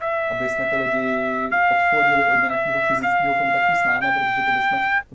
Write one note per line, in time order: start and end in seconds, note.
0.00 1.50 E5
1.50 2.49 F5
2.49 3.00 E5
3.02 4.00 F5
4.00 5.01 G5